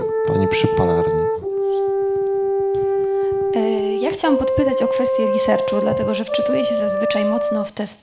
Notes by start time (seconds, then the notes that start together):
0.00 A4
1.42 G4
4.23 C5
6.28 D5